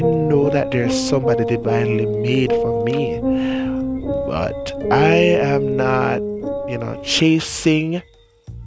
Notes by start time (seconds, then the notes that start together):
0.00 A#3
0.42 C#4
0.83 C4
1.22 A#3
1.64 G#3
2.47 A#3
3.21 C4
4.05 C#4
4.81 G#3
6.42 C#4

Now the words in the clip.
know that there's somebody divinely made for me, but I am not you know, chasing